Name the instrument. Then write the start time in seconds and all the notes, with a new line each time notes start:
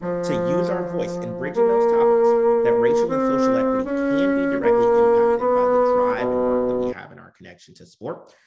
bassoon
0.01 F3
1.54 A#3
3.08 C4
3.84 C#4
4.62 A#3
5.38 B3
6.16 B2